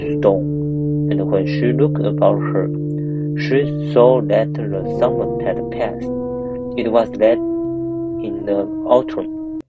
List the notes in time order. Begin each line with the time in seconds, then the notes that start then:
0.00 D3
4.82 A#3
6.01 B3
7.20 E4
8.40 D#4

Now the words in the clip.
stone, and when she looked about her, she saw that the summer had passed. It was late in the autumn,